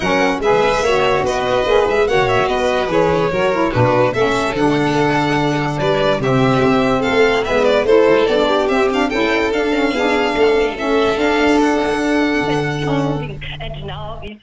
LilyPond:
<<
  \new Staff \with { instrumentName = "violin" } { \time 4/4 \tempo 4 = 145 fis''4 e''2 dis''4~ | dis''8 e''8 fis''8 e''8 dis''4 cis''4~ | cis''4 b'4 e''4 fis''4~ | fis''2 d''4 e''4~ |
e''4 f''4 e''8 d''8 c''4 | d''4 e''8 f''8 g''4 f''4~ | f''2 e''4 f''4 | fis''1 | }
  \new Staff \with { instrumentName = "violin" } { \time 4/4 ais'4 b'4 cis''4 b'4~ | b'4 cis''4 b'2 | ais'4 fis'4 a'2~ | a'2 b'4 g'4~ |
g'4 a'4 b'4 a'4~ | a'8 g'4. a'2 | gis'4 a'2.~ | a'1 | }
  \new Staff \with { instrumentName = "saxophone" } { \time 4/4 cis'4 gis'4 fis'2 | gis'4 fis'2 gis'4 | fis'8 e'8 d'4 cis'4 d'4~ | d'2. c'4~ |
c'2 b4 e'4 | d'4 c'8 d'8 e'4 d'8 cis'8 | d'2 cis'4 d'4~ | d'2. cis'4 | }
  \new Staff \with { instrumentName = "tuba" } { \time 4/4 fis4 gis4 ais4 b4 | ais8 gis8 ais4 b4 e4 | fis4 b,4 a4 d4~ | d2 g4 c4 |
c'4 a4 gis4 a4 | b4 c'4 cis'4 d'4 | b4 a2 d'4~ | d'2 d2 | }
>>